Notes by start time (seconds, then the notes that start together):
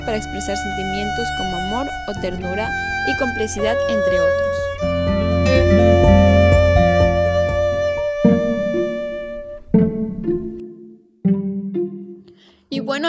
0.00 F#5
2.41 G5
3.58 C#5
4.78 D5